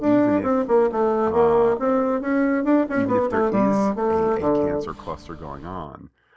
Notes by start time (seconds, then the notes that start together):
0.00 D4
0.42 C4
0.67 A#3
0.91 A3
1.32 A#3
1.79 C4
2.21 C#4
2.64 D4
2.89 C#4
3.07 B3
3.30 A3
3.51 G3
3.95 A3
4.40 D3